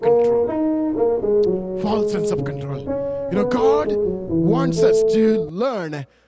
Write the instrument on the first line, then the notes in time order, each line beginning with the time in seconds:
tuba
0.02 A#3
0.47 D#4
0.96 A#3
1.21 G#3
1.45 F#3
1.89 G#3
2.37 C#3
2.86 C#4
3.34 B3
3.57 A3
3.84 G#3
4.04 F#3
4.29 E3
4.75 A3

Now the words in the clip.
control. False sense of control. You know, God wants us to learn